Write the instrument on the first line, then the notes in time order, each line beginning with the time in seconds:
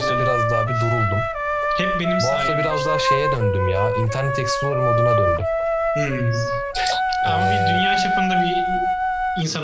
flute
0.00 D5
0.66 E5
1.33 D5
2.02 E5
2.69 C5
3.38 B4
4.07 C#5
4.70 D5
5.39 E5
6.09 C#5
6.72 F#5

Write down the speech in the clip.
güzeli. biraz daha bir duruldum. Hep benim Bu hafta biraz işte. daha şeye döndüm ya. Internet Explorer moduna döndüm. Hmm. Ama bir Ee, dünya çapında bir insan